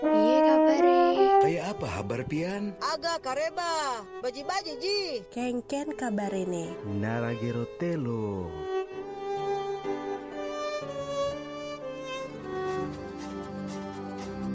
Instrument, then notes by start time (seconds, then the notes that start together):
horn
0.02 D#4
0.77 F4
1.15 G4
1.53 G#4